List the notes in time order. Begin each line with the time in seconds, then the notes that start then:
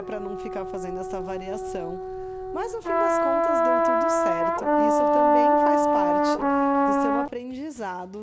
0.00 F#4
2.84 E4
4.62 D4
6.40 C#4